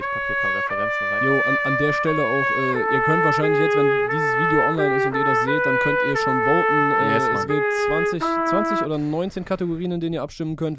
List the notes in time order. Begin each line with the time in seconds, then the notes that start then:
0.00 C#5
0.69 D5
2.05 C#5
2.74 A4
3.42 G#4
4.08 A4
4.78 G4
5.13 A4
5.46 B4
6.14 A4
7.48 G#4
8.21 E4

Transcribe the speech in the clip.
Ich packe hier ein paar Referenzen rein. Jo, an, an der Stelle auch, äh, ihr könnt wahrscheinlich jetzt, wenn dieses Video online ist und ihr das seht, dann könnt ihr schon voten. Äh, Yes, es gibt 20, 20 oder 19 Kategorien, in denen ihr abstimmen könnt.